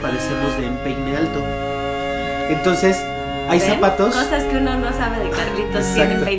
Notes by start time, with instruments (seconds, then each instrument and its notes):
0.00 cello C4, viola D#4, violin D#5 G#5
0.61 cello C#4, viola G#4, violin C#5 F5
3.16 cello C#3
3.76 viola C#4, cello C#4, violin G#4
4.73 cello C4
5.04 cello A#3, violin A#4
5.36 cello G#3
5.67 cello F#3, violin F#5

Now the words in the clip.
padecemos de empeine alto. Entonces, hay ¿Ven? zapatos. Cosas que uno no sabe de Carlitos, Exacto, tienen peine